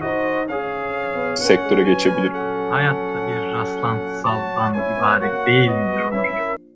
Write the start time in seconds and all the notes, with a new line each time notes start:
0.00 D#4 F#4 C5 D#5
0.47 C#4 G#4 C#5 F5
1.14 B3
1.40 A#3 C#4 F#5
1.63 G#3
1.84 F#3 B4 G#5
2.31 A4 F#5
4.25 F#4 C#5 A5
4.72 C#4 E4 G#5
4.97 B3
5.20 A#3 F#4 F#5
5.64 B3 D#5
5.89 B4
6.11 C#4 E4 E5
6.37 A#4